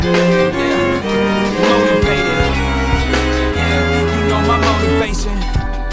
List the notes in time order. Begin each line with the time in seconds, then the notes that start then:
0.00 F3 F4 G#4 C5
0.26 D#4 G4
0.51 A#3 C#4 F4 C#5
0.79 G#3 C4
1.01 G3 A#3 A#4 D#5
1.50 G#3 D#4 G#4 C5
2.01 C#4 F5
2.27 B3
2.51 A#3 A#4 F#5
3.04 C4 D#4 G#4
3.53 C#4 F5
4.05 C#3 E5
4.57 C#4
4.80 A4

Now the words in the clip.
Yeah, motivated. Yeah, you know my motivation.